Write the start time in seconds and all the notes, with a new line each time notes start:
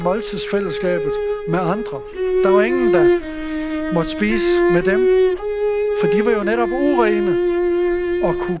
0.00 G#4
2.14 F#4
2.67 F4
3.20 D#4
4.28 F4
4.81 F#4
5.38 G#4
6.41 F4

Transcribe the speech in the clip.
måltidsfællesskabet med andre. Der var ingen, der måtte spise med dem, for de var jo netop urene og kunne